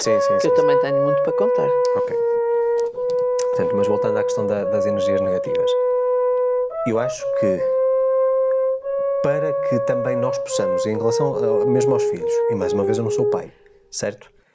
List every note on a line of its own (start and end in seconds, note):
0.03 0.44 C#5
0.44 0.84 B4
0.84 1.26 C#5
1.26 2.09 B4
2.09 2.93 A#4
2.94 4.60 B4
4.60 5.44 C#5
5.44 6.70 B4
6.70 6.91 E5
6.93 7.14 D#5
7.18 7.56 C#5
7.56 8.81 C5
8.81 10.49 C#5
10.49 10.91 C5
10.93 11.32 A#4
11.32 12.16 G#4
12.19 12.59 A#4
12.59 12.79 G#4
12.79 13.00 G4
13.00 13.42 G#4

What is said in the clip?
Sim, sim, que sim, eu também tenho muito para contar. Ok. Portanto, mas voltando à questão da- das energias negativas, eu acho que para que também nós possamos, em relação a- mesmo aos filhos, e mais uma vez eu não sou pai, certo?